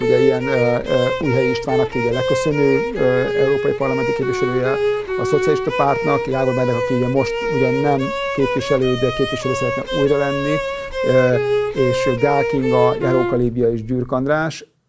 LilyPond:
\new Staff \with { instrumentName = "violin" } { \time 4/4 \tempo 4 = 143 a'4 ais'4 c''4 ais'4 | a'8 ais'8 c''4 ais'4 gis'4~ | gis'4 ais'4 fis'4 gis'4 | fis'4. b'8 ais'4 b'4~ |
b'4 ais'2 cis''4 | b'8 cis''8 dis''4. cis''4 c''8 | cis''2 c''4 gis'4 | c''4 ais'4 a'4 f'4 | }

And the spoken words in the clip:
ugye ilyen uh, Újhelyi István, aki ugye leköszönő uh, európai parlamenti képviselője a szocialista pártnak, Jágor Bendek, aki ugye most ugyan nem képviselő, de képviselő szeretne újra lenni, uh, és Gál Kinga, Járóka Líbia és Gyürk András,